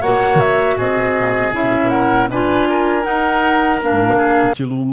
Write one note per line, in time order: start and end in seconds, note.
0.00 0.77 A#3
0.00 1.52 F#4
0.00 0.76 C#5
0.00 0.39 F#5
0.39 0.77 E5
0.77 1.53 C4
0.77 1.91 G#4
0.77 1.54 D#5
1.52 2.28 C#4
1.52 2.28 E4
1.52 1.89 E5
1.89 2.29 A#4
1.89 2.27 F#5
2.29 3.05 D4
2.29 3.03 F4
2.29 2.68 B4
2.29 3.03 G#5
2.69 4.17 A#4
3.03 3.79 D#4
3.03 3.82 D#4
3.03 3.79 F#5
3.82 4.53 A#3
3.82 4.53 D4
3.82 4.53 F5
4.17 4.53 G#4